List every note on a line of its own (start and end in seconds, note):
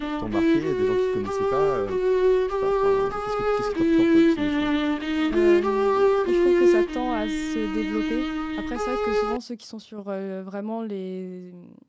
0.00 0.29 D4
0.32 0.61 E4
0.61 1.24 F#4
1.25 1.87 G4
1.88 2.49 F#4
2.49 3.11 G4
3.11 3.73 G#4
3.75 4.36 E4
4.36 4.99 D4
5.01 5.32 D#4
5.33 5.62 F4
5.62 6.24 G4
6.24 6.87 F4
6.88 8.75 D#4
8.75 9.37 G#4